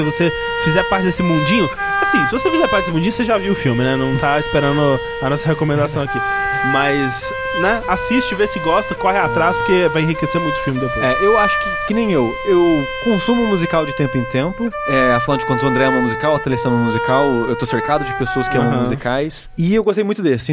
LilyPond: \new Staff \with { instrumentName = "oboe" } { \time 4/4 \tempo 4 = 102 ais'2 c''4 g'4 | c''4 ais'2.~ | ais'2~ ais'16 g'4.~ g'16~ | g'16 c''4 b'4 c''4 ais'8.~ |
ais'4~ ais'16 c''4 d''4.~ d''16~ | d''16 c''2.~ c''8.~ | c''4 d''4 a'2 | ais'2 a'8 g'8 fis'4 | }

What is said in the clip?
se você fizer parte desse mundinho. Assim, se você fizer parte desse mundinho, você já viu o filme, né? Não tá esperando a nossa recomendação aqui. Mas, né, assiste, vê se gosta, corre atrás, porque vai enriquecer muito o filme depois. É, eu acho que, que nem eu. Eu consumo musical de tempo em tempo. É, afinal de contas, o André ama musical, a Thalissa ama musical. Eu tô cercado de pessoas que amam Aham. musicais. E eu gostei muito desse.